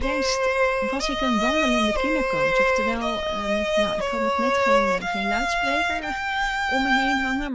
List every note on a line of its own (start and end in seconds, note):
0.01 1.00 C5
1.00 1.95 D#5
1.95 2.95 C5
3.00 4.00 D#5
4.00 5.00 C#5
5.00 6.00 F5
6.02 7.49 G5